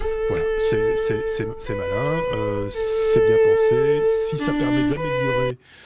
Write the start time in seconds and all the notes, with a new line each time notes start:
0.00 A4
1.65 B4
2.74 A4
4.39 D4
4.96 B4